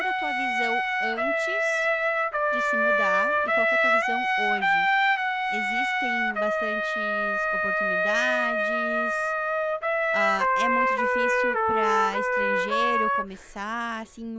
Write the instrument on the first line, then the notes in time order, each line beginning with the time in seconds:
trumpet
0.00 F#5
1.16 E5
2.32 D5
3.47 E5
4.02 F#5
4.61 G5
5.17 F#5
6.35 D#5
9.81 E5
10.39 C5
10.97 B4
11.54 A4
12.13 B4
12.69 C#5